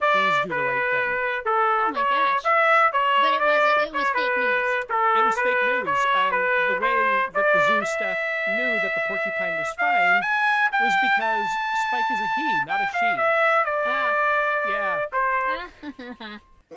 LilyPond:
\new Staff \with { instrumentName = "trumpet" } { \time 4/4 \tempo 4 = 123 d''4 b'2 a'4 | cis''4 e''4 cis''4 d''4 | cis''8 b'4. a'4 b'4 | cis''4 b'4 c''4 d''4 |
e''1 | f''4 gis''4 g''4 a''4~ | a''2 g''8 f''8 e''4 | d''2. c''4 | }